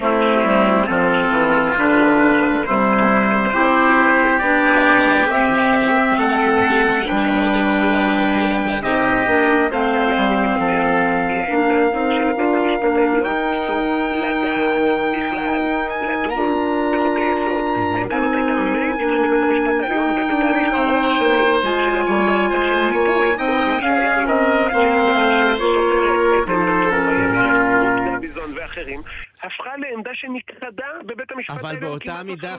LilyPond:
<<
  \new Staff \with { instrumentName = "trumpet" } { \time 4/4 \tempo 4 = 68 e'4 a'4 b'4 c''4~ | c''4 d''4 e''4 fis''4 | g''2 dis''4 f''4~ | f''2. g''4~ |
g''2 gis''8 ais''4.~ | ais''8 gis''2 g''4.~ | g''8 gis''2 g''8 f''8 dis''8 | f''4 cis''4 c''8 ais'4. | }
  \new Staff \with { instrumentName = "oboe" } { \time 4/4 c'4 f'2 e'4 | g'2. a'4 | b'2 g'4 c''4 | a'4 ais'2.~ |
ais'1~ | ais'2.~ ais'8 c''8~ | c''4 cis''8 c''8 cis''8 dis''8 gis'8 ais'8 | c''4. ais'8 a'4 f'4 | }
  \new Staff \with { instrumentName = "clarinet" } { \time 4/4 a4 c'4 d'4 g4 | e'4 d'4 c'2 | d'2 dis'8 d'8 c'4~ | c'4 d'8 dis'8 f'8 d'8 dis'4~ |
dis'2~ dis'8 f'4.~ | f'8 dis'4 d'4 dis'4.~ | dis'8 f'2 dis'8 cis'4 | c'4 f'4 dis'8 cis'4. | }
  \new Staff \with { instrumentName = "bassoon" } { \time 4/4 a8 g8 f8 e8 d4 c4 | c'4 b4 c'4 a4 | g2 c'8 ais8 a8 g8 | f4 ais8 c'8 d'8 ais8 dis'4~ |
dis'8 dis4 dis'4 d'4.~ | d'8 c'4 ais4 dis'8 d'8 c'8 | ais8 gis8 g8 gis8 ais8 c'8 cis'8 c'8 | ais8 a8 ais4 f4 ais,4 | }
>>